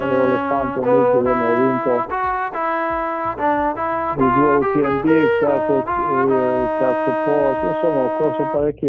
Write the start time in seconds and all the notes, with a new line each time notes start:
0.00 C#4
0.84 B3
1.25 E4
2.10 F#4
2.53 E4
3.38 D4
3.76 E4
4.20 F4
4.61 G4
4.83 G#4
5.06 A#4
5.46 D#4
5.86 F4
6.28 D#4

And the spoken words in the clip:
avevo le Phantom Mizuno, ho vinto i due UTMB, il terzo, il terzo posto, insomma ho corso parecchi